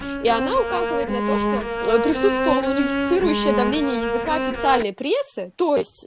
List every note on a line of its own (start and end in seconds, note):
0.00 0.26 C#4
0.28 0.54 C4
0.54 1.07 A#3
1.07 1.61 G#3
1.61 2.14 A#3
2.14 2.64 C4
2.64 3.17 C#4
3.21 3.73 G#3
3.73 4.27 A#3
4.28 4.54 C4
4.54 4.81 A#3